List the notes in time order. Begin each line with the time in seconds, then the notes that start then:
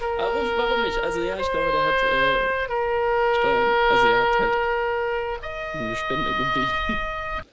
0.00 A#4
1.38 C5
2.68 A#4
5.42 D#5